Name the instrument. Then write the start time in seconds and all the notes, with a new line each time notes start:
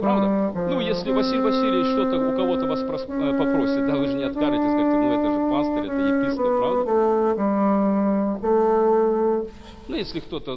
bassoon
0.00 G3
0.54 F3
1.04 C4
3.06 C#4
4.33 D4
5.85 C#4
6.36 B3
6.84 A3
7.35 G3
8.41 A3